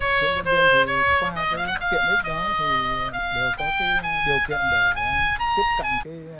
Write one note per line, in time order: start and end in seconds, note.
0.00 0.43 C#5
0.45 0.86 C5
0.86 1.31 C#5
1.35 1.57 D#5
1.57 1.66 F5
1.66 1.78 F#5
1.80 2.23 F5
2.23 3.12 D#5
3.12 3.57 F5
3.57 4.02 G5
4.03 4.47 G#5
4.50 4.95 F5
4.95 5.39 G#5
5.39 5.83 A#5
5.83 6.03 G#5